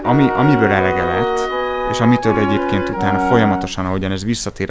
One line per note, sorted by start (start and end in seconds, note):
0.00 0.37 D#4
0.00 2.20 F#4
0.00 0.76 A#4
0.00 1.48 F#5
0.37 0.73 C#4
0.75 1.11 B3
0.75 2.21 D#5
1.11 1.48 A#3
1.48 2.21 B3
1.48 2.95 G#5
2.21 2.95 C#4
2.21 2.96 F4
2.21 2.55 C#5
2.55 2.91 B4
2.91 3.68 F#3
2.91 3.69 C#4
2.91 3.65 A#4
2.91 3.68 F#5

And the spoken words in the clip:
ami, amiből elege lett, és amitől egyébként utána folyamatosan, ahogyan ez visszatér